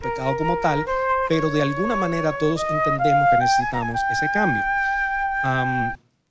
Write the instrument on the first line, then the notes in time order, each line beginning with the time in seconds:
flute
0.01 A#4
0.86 C5
1.30 C#5
2.55 D#5
2.98 F5
3.39 G5
3.60 G#5
3.73 A#5
3.81 G#5
3.93 G5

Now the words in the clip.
pecado como tal, pero de alguna manera todos entendemos que necesitamos ese cambio. Am,